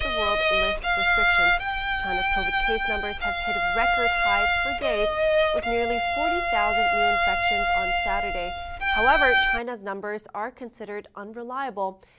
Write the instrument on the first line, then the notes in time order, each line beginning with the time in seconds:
violin
0.00 D#5
0.83 F5
1.59 G5
3.20 F5
4.81 D#5
5.62 F5
8.79 G5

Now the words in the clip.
the world lifts restrictions. China's COVID case numbers have hit record highs for days, with nearly 40,000 new infections on Saturday. However, China's numbers are considered unreliable.